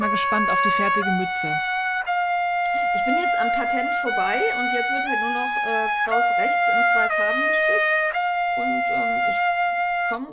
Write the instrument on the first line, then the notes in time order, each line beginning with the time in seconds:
trumpet
0.00 C#5
1.01 F#5
2.06 F5
4.06 F#5
5.06 G#5
6.10 F5
7.10 D#5
8.13 F5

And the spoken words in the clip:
mal gespannt auf die fertige Mütze. Ich bin jetzt am Patent vorbei und jetzt wird halt nur noch äh, Kraus rechts in zwei Farben gestrickt. Und ähm, ich komme